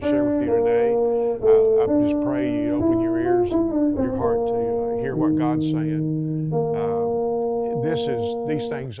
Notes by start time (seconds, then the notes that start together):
0.01 D4
0.47 A#3
1.41 A3
1.86 D4
2.79 E4
3.25 F4
3.51 E4
3.71 D4
3.96 C4
4.20 A#3
5.12 D#3
6.51 A#3